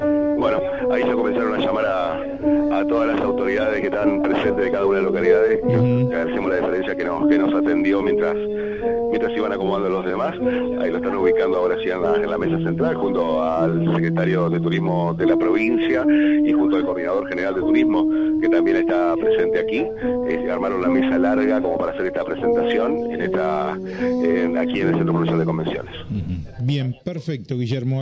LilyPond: \new Staff \with { instrumentName = "tuba" } { \time 4/4 \tempo 4 = 75 d'8 cis'8 b4 cis'4 d'4 | b8 cis'8 d'8 b8 g8 a8 b4 | cis'4 d'4 gis4 ais4 | fis4 b4 a4 gis8 e8 |
b4 e2 e'4 | d'4 cis'4 dis'4 e'4 | a4 b4 c'4 cis'4 | ais4 fis4 b4 e4 | }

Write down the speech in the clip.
Bueno, ahí se comenzaron a llamar a, a todas las autoridades que están presentes de cada una de las localidades. Agradecemos la diferencia que nos, que nos atendió mientras mientras iban acomodando los demás. Ahí lo están ubicando ahora sí en la, en la mesa central, junto al secretario de Turismo de la provincia y junto al coordinador general de turismo, que también está presente aquí. Eh, armaron la mesa larga como para hacer esta presentación en esta, en- aquí en el Centro Provincial de Convenciones. Bien, perfecto, Guillermo.